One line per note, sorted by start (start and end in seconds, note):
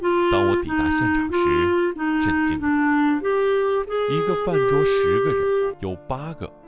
0.00 0.64 F4
0.65 1.29 D#4
1.29 1.93 F4
1.95 2.59 D#4
2.59 3.21 D4
3.21 3.85 G4
3.86 4.50 G#4
4.50 5.74 G4